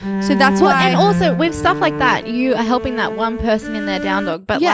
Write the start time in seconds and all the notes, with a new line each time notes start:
0.02 G3
0.70 F3
1.45 D3
2.20 A3
3.61 D4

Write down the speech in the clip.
So that's well, what and also with stuff like that, you are helping that one person in their down dog, but Yeah.